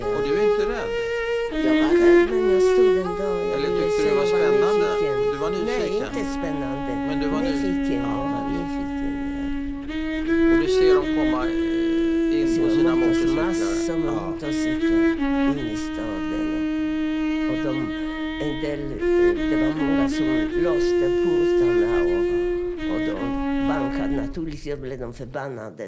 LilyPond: \new Staff \with { instrumentName = "viola" } { \time 4/4 \tempo 4 = 79 gis'4 ais'4 dis'8 f'8 fis'4 | gis'1 | cis'1~ | cis'4 dis'8 e'8 fis'8 dis'8 e'4~ |
e'2. dis'8 e'8 | cis'8 dis'2.~ dis'8~ | dis'4 f'8 dis'8 cis'8 dis'8 f'4~ | f'2 dis'8 cis'4. | }